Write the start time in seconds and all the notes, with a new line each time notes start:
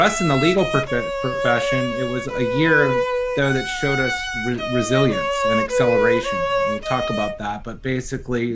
0.00 E5
0.58 D#5
0.86 C#5
2.28 B4
3.41 F#5
4.57 D#5
5.11 C#5
5.69 B4
6.22 C#5
6.82 D#5